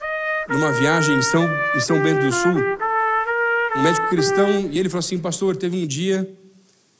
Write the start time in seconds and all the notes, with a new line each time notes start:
0.00 D#5
0.49 A#4
1.39 D5
1.88 G4
2.30 F4
2.54 G4
2.80 A4
3.26 A#4
3.70 A4
4.17 G4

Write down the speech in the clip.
numa viagem em São, em São Bento do Sul, um médico cristão, e ele falou assim: Pastor, teve um dia